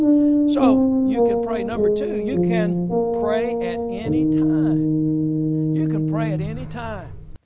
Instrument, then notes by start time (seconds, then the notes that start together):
tuba
0.00 D4
0.59 C4
1.14 A#3
1.75 G#3
2.32 F3
2.89 A#3
4.05 D#3